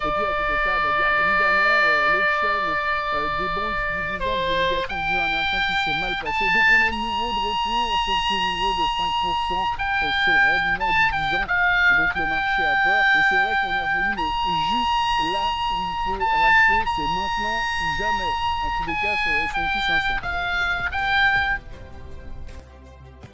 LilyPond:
\new Staff \with { instrumentName = "oboe" } { \time 4/4 \tempo 4 = 89 d''1~ | d''2~ d''16 c''4 g''8.~ | g''4~ g''16 a''4 ais''4.~ ais''16~ | ais''2~ ais''8 g''4. |
a''8 g''8 f''4 g''2~ | g''4 ais''2. | a''4 ais''2. | gis''4 g''4 f''4 g''4 | }